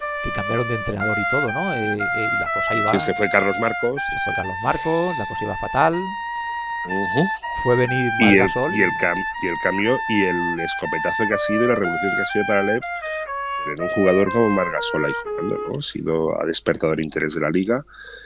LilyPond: \new Staff \with { instrumentName = "trumpet" } { \time 4/4 \tempo 4 = 122 d''2 f''4 g''4 | f''4 e''4 f''2 | g''4 a''2. | ais''2 a''4 ais''4 |
g''4 a''2 ais''4 | a''4. g''8 a''4 d''4 | f''4 g''4 f''8 dis''8 cis''4 | dis''4 c''4 ais'4 gis'4 | }